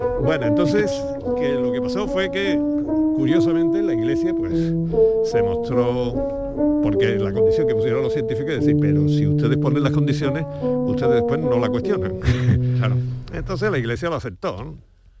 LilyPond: \new Staff \with { instrumentName = "tuba" } { \time 4/4 \tempo 4 = 147 b8 cis'8 d'4 cis'4 b4~ | b4 cis'4 d'4 dis'4 | e'2. e4 | a4 ais4 b4 cis'4 |
d'4 g4 a2~ | a4 d2.~ | d4 cis'4 b4 ais4 | b4 fis4 b,2 | }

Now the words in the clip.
Bueno, entonces, que lo que pasó fue que, curiosamente, la iglesia, pues, se mostró, porque la condición que pusieron los científicos es decir, pero si ustedes ponen las condiciones, ustedes después no la cuestionan. Claro. Entonces la iglesia lo aceptó, ¿no?